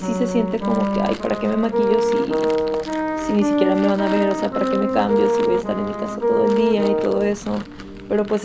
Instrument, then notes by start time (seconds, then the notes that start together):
bassoon
0.00 F#3
0.60 G3
1.18 G#3
1.71 A#3
2.27 D#3
2.84 D#4
3.39 D4
3.95 D#4
4.51 C4
5.07 A#3
5.62 G#3
6.19 A#3
6.75 D#3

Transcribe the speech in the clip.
sí se siente como que, ay, ¿para qué me maquillo si, si ni siquiera me van a ver? O sea, ¿para qué me cambio si voy a estar en mi casa todo el día y todo eso? Pero pues